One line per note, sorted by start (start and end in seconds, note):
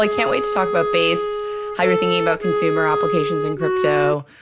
0.01 1.79 G#4
1.79 2.38 A4
2.39 3.57 G#4
3.57 4.14 F#4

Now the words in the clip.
I can't wait to talk about Base how you're thinking about consumer applications in crypto,